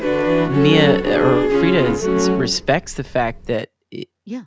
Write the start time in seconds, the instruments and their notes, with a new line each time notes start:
0.00 cello D3, viola D4, violin F#4 B4
0.27 cello E3
0.50 cello F#3, viola C#4, violin A4
0.99 cello B2, viola D4, violin G#4
1.50 cello C#3, viola C#4, violin F4
1.78 viola B3
1.99 cello F#3, viola A3, violin C#4 F#4